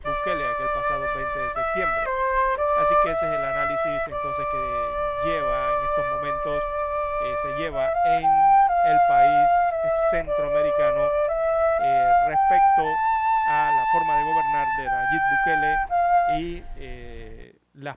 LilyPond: \new Staff \with { instrumentName = "flute" } { \time 4/4 \tempo 4 = 117 d''2. e''4 | c''4 d''4 e''2 | d''1~ | d''2. e''8 f''8 |
g''4 f''2 e''4 | d''2 e''4 f''4 | g''4 a''2.~ | a''4 g''2 f''4 | }